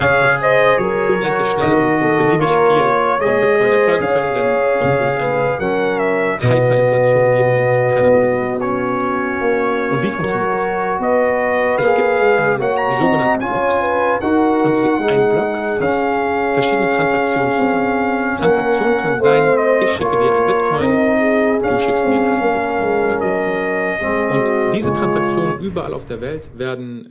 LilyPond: <<
  \new Staff \with { instrumentName = "trumpet" } { \time 4/4 \tempo 4 = 75 f''8 dis''8 cis''4 dis''4 cis''4 | dis''4 f''2 fis''8 e''8 | dis''2~ dis''8. cis''4~ cis''16~ | cis''4.~ cis''16 dis''4 f''4 fis''16 |
ais''8. gis''4 fis''2 f''16~ | f''2. fis''4 | f''8 dis''8 cis''4 dis''4 f''4~ | f''4 dis''2 cis''4 | }
  \new Staff \with { instrumentName = "horn" } { \time 4/4 cis''8 c''8 ais'4. a'8 ais'8 cis''8~ | cis''8 c''8 cis''4. b'8 ais'4 | fis'1~ | fis'8. ais'4 b'2 cis''16~ |
cis''16 dis''8 cis''8 b'8 ais'4 gis'4~ gis'16~ | gis'2. ais'4 | c''4 ais'4. gis'4. | ais'2 gis'8 fis'8 f'4 | }
  \new Staff \with { instrumentName = "trombone" } { \time 4/4 gis'4. fis'4. f'4 | gis'2. cis'4 | b2~ b8. cis'4~ cis'16~ | cis'8. fis'2 gis'4 fis'16~ |
fis'8. f'4 fis'4 dis'4 cis'16~ | cis'1 | c'4 f'4 dis'4 cis'4~ | cis'2 c'4 gis4 | }
  \new Staff \with { instrumentName = "tuba" } { \time 4/4 cis4 fis4 dis4 ais4 | gis4 cis'4 cis4 fis4 | b,2 b4.~ b16 ais16~ | ais8. fis4 b4 ais8 gis8 ais16~ |
ais16 c'8 cis'4 dis'4 gis4 cis'16~ | cis'2 c'4 ais4 | a4 ais4 c'4 cis'8 c'8 | ais8 gis8 fis4 gis4 cis4 | }
>>